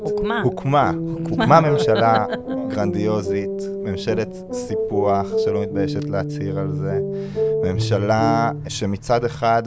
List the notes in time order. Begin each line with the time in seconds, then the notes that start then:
0.00 G#3
0.39 F#3
0.81 E3
1.65 A3
2.03 B3
2.46 C4
2.80 F3
3.24 G3
4.09 F#3
4.49 B3
4.69 A3
4.91 G3
5.30 A3
5.70 D3
6.89 G3
7.34 A3
7.73 A2
8.17 D3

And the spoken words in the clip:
הוקמה, הוקמה. הוקמה ממשלה גרנדיוזית, ממשלת סיפוח שלא מתביישת להצהיר על זה. ממשלה שמצד אחד